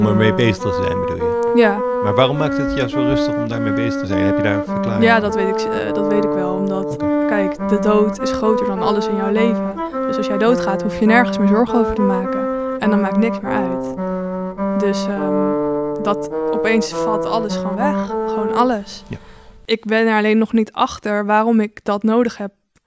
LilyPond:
\new Staff \with { instrumentName = "bassoon" } { \time 4/4 \tempo 4 = 103 fis4 b4 ais4 b4 | cis'4 d'4 cis'4 d'4 | g4 a4 d2 | d'4 g4 c'8 b8 a4 |
g8. e'16 c'4 f4 g4 | a8 b8 c'4 g4 c4 | fis4 g4 d2 | dis4 e4 fis8 g8 a4 | }